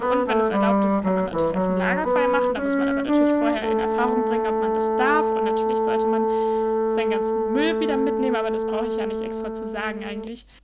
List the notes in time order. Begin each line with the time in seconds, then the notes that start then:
0.00 B3
0.27 A3
0.51 G3
1.03 F#3
1.32 E3
1.53 F#3
2.02 B3
2.56 C#4
3.06 D4
3.61 A3